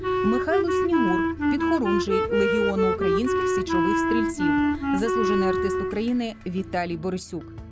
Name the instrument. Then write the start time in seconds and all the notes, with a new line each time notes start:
clarinet
0.00 F#4
0.48 G4
0.65 F#4
0.88 E4
1.37 D4
1.57 E4
1.82 F4
2.07 A4
2.28 A#4
2.74 A4
2.98 G4
3.22 F#4
3.65 E4
4.34 D4
4.77 C#4
5.02 F#4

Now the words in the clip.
Михайло Снігур, підхорунжий Легіону українських січових стрільців, заслужений артист України Віталій Борисюк,